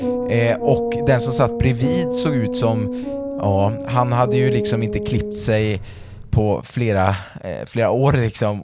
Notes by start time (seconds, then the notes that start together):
0.00 B3
0.59 A#3
1.82 B3
3.02 C#4
4.22 G#3